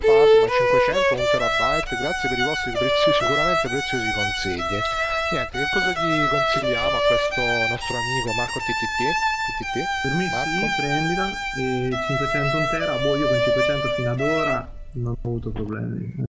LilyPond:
\new Staff \with { instrumentName = "violin" } { \time 4/4 \tempo 4 = 131 a'4 b'4 cis''8 d''8 e''4 | fis''2 d''4 e''4 | fis''2 e''2 | fis''4 e''4. d''4. |
g''4 ais''4 a''8 ais''16 a''4~ a''16~ | a''4 g''2.~ | g''2 e''2 | d''2. e''4 | }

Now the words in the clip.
pad, ma 500 o 1 terabyte. Grazie per i vostri preziosi, sicuramente preziosi consigli. Niente, che cosa gli consigliamo a questo nostro amico Marco TTT? TTT? Per me Marco? sì, prendila. E 500 un tera, boh, io con 500 fino ad ora non ho avuto problemi.